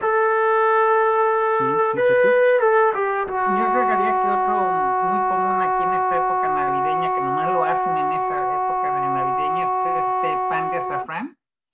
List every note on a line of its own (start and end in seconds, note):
0.01 1.96 A4
1.96 2.60 B4
2.60 2.93 A4
2.94 3.27 G4
3.27 11.06 F#4